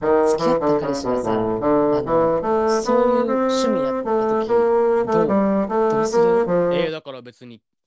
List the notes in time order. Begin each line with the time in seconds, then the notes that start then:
0.01 D#3
0.38 E3
0.60 D3
0.81 C#3
1.03 B2
1.23 A2
1.60 D3
2.05 E3
2.41 A3
2.85 B3
3.26 C4
4.04 A3
4.47 A#3
5.06 A3
5.27 G3
5.68 A3
6.11 A#3
6.46 F3